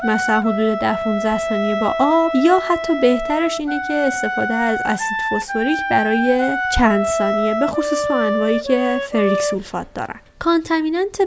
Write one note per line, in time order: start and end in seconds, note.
0.00 0.43 F#5
0.43 3.61 E5
3.66 4.98 F#5
4.98 5.43 A5
5.47 6.38 G5
6.38 6.82 F#5
6.82 7.72 E5
7.72 8.63 D5
8.63 9.09 C#5
9.11 9.57 D5